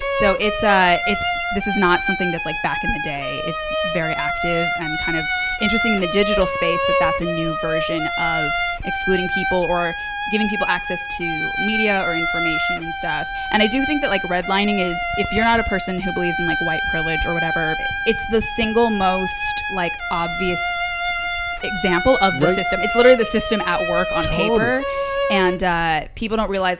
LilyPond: \new Staff \with { instrumentName = "violin" } { \time 4/4 \tempo 4 = 75 cis''8 dis''8 f''4 g''4 gis''4 | dis''4 f''4 fis''4 f''8 dis''8 | cis''4 dis''4 f''4 g''4 | gis''2 g''4 f''4 |
g''2 f''2 | g''2. gis''4~ | gis''4 f''2 fis''4 | f''4 dis''2 cis''4 | }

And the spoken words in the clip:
So it's uh it's this is not something that's like back in the day. It's very active and kind of interesting in the digital space that that's a new version of excluding people or giving people access to media or information and stuff. And I do think that like redlining is if you're not a person who believes in like white privilege or whatever, it's the single most like obvious example of the Right. system. It's literally the system at work on Totally. paper, and uh, people don't realize.